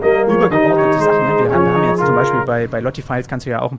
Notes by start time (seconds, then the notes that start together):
0.00 G3 A#3 A#4 D#5
0.25 F3 G#4 C#5
0.50 D#3 D#4 G4 D#5
0.76 C#5
0.99 G#3 G#4 C5
1.48 F3 C#4 C#5
1.74 D#4
1.97 C#3 F4 A#4